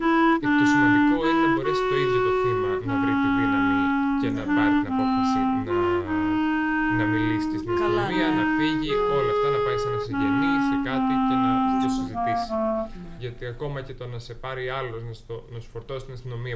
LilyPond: \new Staff \with { instrumentName = "clarinet" } { \time 4/4 \tempo 4 = 149 e'4 d'2 e'4 | fis'2. cis'4~ | cis'2. d'4 | c'2 f'4 dis'4~ |
dis'2. f'4 | dis'2 gis'2~ | gis'4 cis'2 c'4~ | c'2 ais4 a4 | }